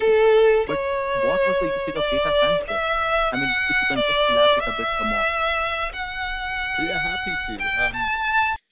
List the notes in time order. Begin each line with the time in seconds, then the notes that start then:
0.00 A4
0.67 C#5
1.95 D5
2.67 E5
3.33 F#5
3.95 D5
4.60 E5
5.93 F#5
7.59 G5
7.93 A5